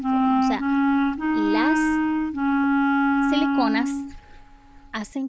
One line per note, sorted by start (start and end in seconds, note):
0.00 0.57 C4
0.57 1.16 C#4
1.17 2.32 D#4
2.32 4.09 C#4